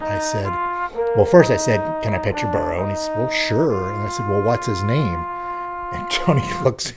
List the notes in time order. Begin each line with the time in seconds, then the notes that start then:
0.00 D#4
0.44 F4
0.93 A#3
1.37 D#4
2.32 D4
2.77 D#4
3.70 F4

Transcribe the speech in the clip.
I said, well, first I said, can I pet your burro? And he said, well, sure. And I said, well, what's his name? And Tony looks